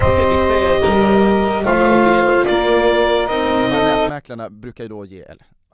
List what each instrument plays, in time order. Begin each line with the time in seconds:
0.00 double bass C4, viola G4, saxophone C5, clarinet D#5
0.80 double bass G3, saxophone A#4
1.64 double bass A3, viola F4, saxophone C5, clarinet F5
2.45 double bass A#3, saxophone A#4, clarinet D5
3.27 double bass C4, viola D#4, clarinet D#5
3.69 saxophone A4